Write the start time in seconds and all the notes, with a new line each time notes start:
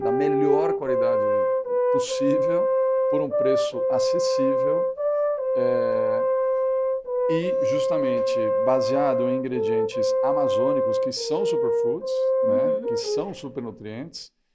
0.00 G4
0.85 C5
1.64 B4
2.07 C5
3.30 D5
3.72 C5
4.96 D5
5.38 C5
7.04 B4
7.41 C5
9.52 A4
9.90 C5
11.16 A#4
12.00 C5
12.83 A#4
13.03 G#4